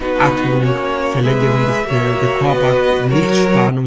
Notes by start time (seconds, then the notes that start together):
0.00 B3 D#4 F#4 B4
0.59 A#3 C#4 C#5
1.22 G#3 G#4 B4 E5
1.84 A#3 F#4 C#5
2.44 B3 B4 D#5
3.09 F#3 A#4 C#5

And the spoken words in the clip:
Atmung, Verlängerung des, der, der Körper, nicht Spannung,